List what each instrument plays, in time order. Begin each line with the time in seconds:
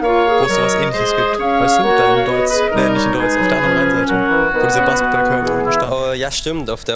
0.00 bassoon A#3, clarinet F4, oboe C#5, flute F5
0.27 clarinet G#4
0.47 bassoon F#3, clarinet A#4, flute D#5
0.92 bassoon G#3, clarinet G#4, oboe C5
1.37 bassoon C#4, oboe C#5, flute F5
1.82 bassoon A#3, clarinet F#4, flute F#5
2.15 flute F5
2.25 bassoon B3, flute D#5
2.49 clarinet G#4, oboe B4
2.70 bassoon G3, clarinet D#4, oboe A#4
2.94 flute C#5
3.15 bassoon G#3, oboe G#4, flute B4
3.39 bassoon F#3
3.60 bassoon F3, clarinet C#4
4.06 bassoon F#3, oboe F#4, flute A#4
4.28 bassoon E3
4.52 bassoon D#3, clarinet B3, flute B4
4.72 bassoon C#3
4.95 bassoon B2
5.40 bassoon E3, flute G#4
5.63 oboe E4